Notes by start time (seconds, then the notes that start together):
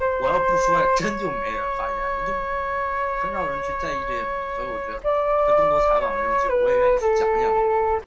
0.00 C5
1.00 C#5
5.03 D5
6.00 C#5
6.49 B4
7.00 A4